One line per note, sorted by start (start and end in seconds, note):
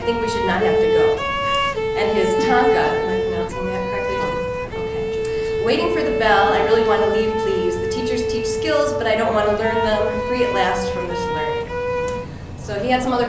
0.00 0.58 A#4
0.59 1.17 A4
1.17 1.75 C#5
1.75 3.50 A4
3.51 4.67 B4
4.70 9.33 A4
9.33 9.61 G#4
9.61 9.90 A#4
9.91 11.07 B4
11.07 11.66 A#4
11.68 12.26 B4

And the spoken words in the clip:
think we should not have to go. And his tanka, am I pronouncing that correctly? Okay. Waiting for the bell, I really want to leave, please. The teachers teach skills, but I don't want to learn them. Free at last from this learning. So he had some other